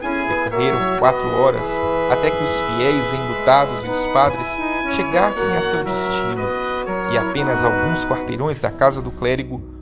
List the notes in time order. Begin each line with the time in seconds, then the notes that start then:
0.00 C#4 E4 G#4 G#5
0.26 B3
0.50 A#3 F#4 C#5 E5
0.78 F#3
1.02 B3 B4 D#5
1.53 E3 G#4 E5
3.32 G#3
3.82 B3 D#4 F#5
4.29 E4 G#5
4.57 D#4
4.83 C#4 C#5
5.09 B3
5.33 A#3 F#4 F#5
5.84 F#3 A#4 E5
6.34 B3 B4 D#5
6.85 F#3 A#4 C#5
7.13 E4
7.34 B2 D#4 F#4 B4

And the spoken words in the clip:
Decorreram quatro horas até que os fiéis enlutados e os padres chegassem a seu destino. E apenas alguns quarteirões da casa do clérigo,